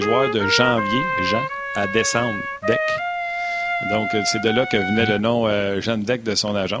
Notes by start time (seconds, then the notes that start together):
0.00 G#4
0.39 A#4
0.76 C5
1.48 C#5
2.62 D#5
2.97 F5
4.44 F#5